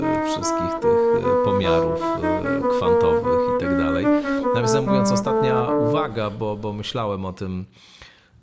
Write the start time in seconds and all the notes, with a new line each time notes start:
0.00 D#4
0.40 E4
0.81 A#3
1.21 B3
1.61 E3
1.99 E4
2.21 D#4
2.43 C#4
2.60 B3
2.83 A#3
3.21 B3
3.60 C#4
4.02 D4
4.22 C#4
4.42 B3
4.60 A3
4.85 G3
5.24 A3
5.65 D3